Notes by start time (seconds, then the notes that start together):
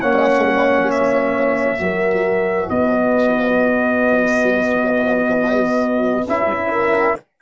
0.00 A#3 C#4 C#5 F#5
0.91 E5
1.77 F#3 F#4 A#4
2.69 B3 B4 D#5
6.27 C#4 E4 E5
6.71 A#4